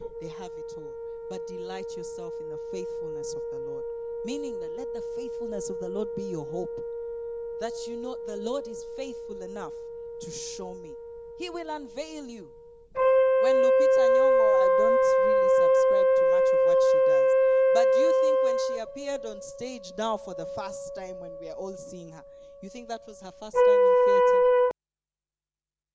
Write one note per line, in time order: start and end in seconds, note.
0.00 12.94 A#4
12.95 18.83 C5
18.83 23.53 C#5
23.53 24.71 B4